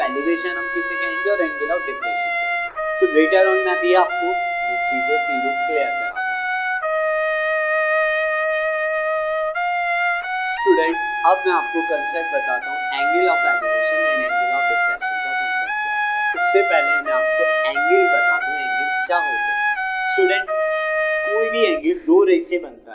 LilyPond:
\new Staff \with { instrumentName = "trumpet" } { \time 4/4 \tempo 4 = 88 cis''2. f''4 | dis''2 f''2~ | f''4 fis''4 dis''2~ | dis''2 f''4 fis''8 ais''8 |
gis''2~ gis''8 fis''8 f''4 | dis''4 f''4 fis''4 gis''4 | f''4 dis''4 f''4 fis''4 | gis''4 fis''4 dis''2 | }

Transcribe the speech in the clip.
एलिवेशन हम किसे कहेंगे और एंगल ऑफ़ डिप्रेशन कहेंगे। तो लेटर ऑन मैं भी आपको ये चीज़ें तीनों क्लियर कराता हूँ। स्टूडेंट अब मैं आपको कंसेप्ट बताता हूँ angle of elevation and angle of depression का कंसेप्ट क्या होता है। उससे पहले मैं आपको एंगल बता दूँ एंगल क्या होते हैं। स्टूडेंट कोई भी एंगल दो रे से बनता